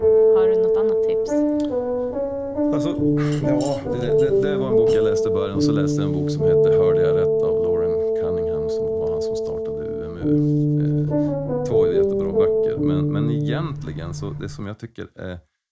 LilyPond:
\new Staff \with { instrumentName = "tuba" } { \time 4/4 \tempo 4 = 141 a2. d'4 | b4 cis'4 d'4 d4 | d'8 cis'8 b8 a8 g4 a4~ | a4 d2 a4~ |
a1~ | a1 | d2 d'8 cis'8 b8 a8 | g4 a4 d2 | }